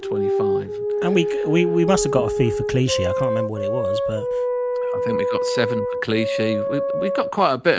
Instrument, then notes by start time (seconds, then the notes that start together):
horn
0.00 G4
0.64 G#4
2.86 C5
3.53 C#5
4.15 B4
6.08 C#5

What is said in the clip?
25. And we we we must have got a fee for Clichy. I can't remember what it was, but I think we got seven for Clichy. We we got quite a bit.